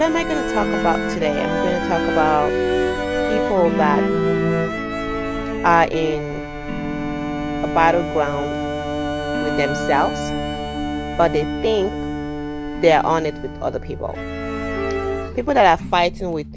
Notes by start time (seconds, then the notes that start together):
0.00 A3 E4 C5 F#5
1.18 B3 D4 B4 G5
1.76 C#4 E4
2.35 D4 F#4 F#5
2.96 B3 D4
3.53 G3 G4 E5
4.11 E3
4.71 A3 C#4 A4
5.90 D3 D4 F#5
14.12 A3 C#4 E5
14.74 G4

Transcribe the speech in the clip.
am I going to talk about today? I'm going to talk about people that are in a battleground with themselves, but they think they're on it with other people. People that are fighting with